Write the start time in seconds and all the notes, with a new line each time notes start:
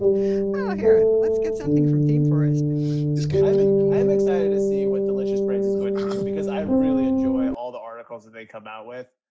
0.00 G3
0.81 A3
1.64 D3
3.32 G3
6.67 C4